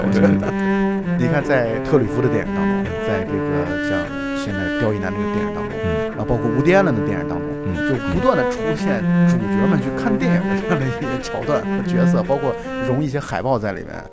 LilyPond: \new Staff \with { instrumentName = "cello" } { \time 4/4 \tempo 4 = 147 g,4 g4. f8 e8 d8 | c4 d4 g4 a4 | d4 d'4 cis'4 d'4 | gis2 a4 d4~ |
d2. d'8 cis'8 | b4 a8 g8 f4 g4 | c4 f8 g8 a8 ais8 c'8 ais8 | a8 g8 f4 ais4 c'4 | }